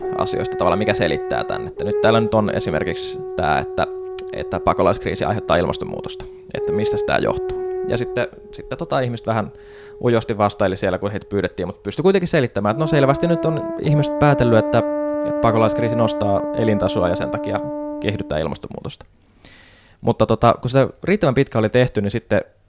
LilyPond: \new Staff \with { instrumentName = "horn" } { \time 4/4 \tempo 4 = 103 fis'2. gis'4 | fis'1~ | fis'2.~ fis'16 gis'8.~ | gis'16 fis'2 gis'4.~ gis'16~ |
gis'1~ | gis'4.~ gis'16 e'2 d'16~ | d'1~ | d'1 | }